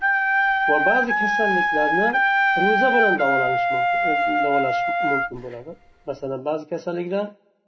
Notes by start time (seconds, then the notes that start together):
0.00 G5
1.07 G#5
2.12 G5
3.18 F5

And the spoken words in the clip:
Va ba'zi kasalliklarni ro'za bilan davolanish mumkin e, davolash mumkin bo'ladi. Masalan ba'zi kasalliklar